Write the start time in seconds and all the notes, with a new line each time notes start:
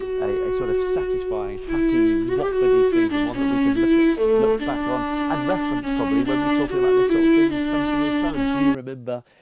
0.00 F#4
1.67 E4
2.28 F#4
2.42 G4
2.52 F#4
2.92 E4
3.10 D4
3.34 C#4
3.75 E4
4.17 A3
4.59 D4
5.83 C#4
6.25 D4
6.70 F#4
7.09 E4
7.50 D4
8.34 C#4